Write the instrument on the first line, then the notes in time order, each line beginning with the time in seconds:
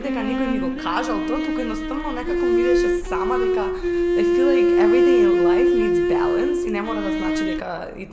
viola
0.02 C4
0.76 D#4
2.25 F4
3.06 F#4
3.81 F4
6.84 D#4